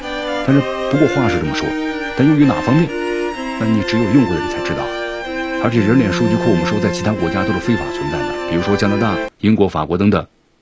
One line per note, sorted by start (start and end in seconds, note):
0.00 0.46 B3
0.00 0.48 D4
0.00 0.47 D5
0.00 0.25 G5
0.26 0.47 F5
0.46 0.93 C4
0.46 0.97 G4
0.46 1.19 C5
0.46 0.93 D#5
0.93 1.43 D4
0.93 1.43 F4
0.93 1.41 F5
1.22 2.41 A#4
1.43 1.90 D#4
1.43 2.03 D#4
1.43 2.39 G5
1.90 2.38 D4
2.06 2.38 D4
2.38 2.86 C4
2.38 2.86 D#4
2.38 2.85 C5
2.38 2.87 A5
2.85 3.34 D4
2.85 3.33 F4
2.85 3.33 A#4
2.85 3.83 A#5
3.33 3.81 C4
3.33 3.79 E4
3.33 4.30 C5
3.79 4.03 F4
3.79 5.24 F4
3.79 4.77 A5
4.06 4.29 E4
4.29 4.53 D4
4.29 5.22 D5
4.54 4.78 C4
4.77 5.25 A#3
4.77 5.72 G5
5.22 5.73 C4
5.22 5.73 E4
5.22 8.08 C5
5.72 7.14 F3
5.72 7.15 F4
5.72 7.15 A5
7.14 7.62 C4
7.14 7.62 E4
7.14 7.63 G5
7.62 8.56 F4
7.62 7.86 F4
7.62 8.58 A5
7.86 8.10 E4
8.10 8.34 D4
8.10 8.81 D5
8.37 8.58 C4
8.56 8.82 B3
8.56 8.80 G4
8.56 9.28 G5
8.82 9.05 G3
8.82 9.07 F4
8.82 9.06 B4
9.05 9.28 A3
9.05 9.28 E4
9.05 9.28 C5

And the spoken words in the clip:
但是不过话是这么说，但用于哪方面，那你只有用过的人才知道啊。而且人脸数据库，我们说在其他国家都是非法存在的，比如说加拿大、英国、法国等等。